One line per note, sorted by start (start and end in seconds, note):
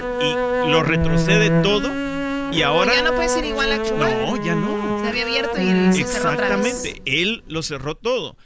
0.00 0.85 B3
0.85 1.68 E3
1.68 2.54 C#4
2.58 3.42 B3
3.42 4.27 A3
4.27 5.13 G#3
5.14 5.56 A#3
5.56 5.98 F#3
5.98 6.83 B3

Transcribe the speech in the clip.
y lo retrocede todo y ahora... ¿O ya no puedes ir igual a Cuba? No, ya no. Se había abierto y él se cerró otra vez. Exactamente, él lo cerró todo.